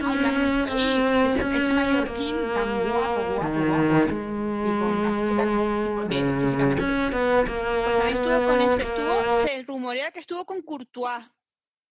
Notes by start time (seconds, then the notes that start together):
0.00 C#4
0.67 C4
1.41 C#4
2.06 A#3
3.41 D#3
4.08 G#3
6.09 C#3
6.79 C#4
7.12 B3
7.46 A#3
8.12 B3
8.80 A#3